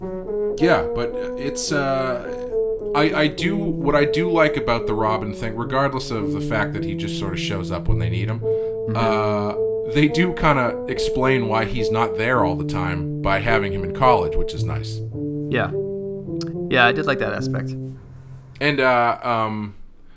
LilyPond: \new Staff \with { instrumentName = "tuba" } { \time 4/4 \tempo 4 = 107 fis8 gis8 ais4 b4 fis4 | b8 a8 gis8 fis8 e4 a4~ | a8 gis8 fis4 cis4 d4 | e2 a,4 a4 |
gis4 a4 ais4 b8 a8 | g4 a4 d2 | g4 a4 a,4 d4 | g4 e8 f8 g4 c4 | }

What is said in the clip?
yeah, but it's uh, I I do what I do like about the Robin thing, regardless of the fact that he just sort of shows up when they need him. Uh, they do kind of explain why he's not there all the time by having him in college, which is nice. Yeah. Yeah, I did like that aspect. And uh, um,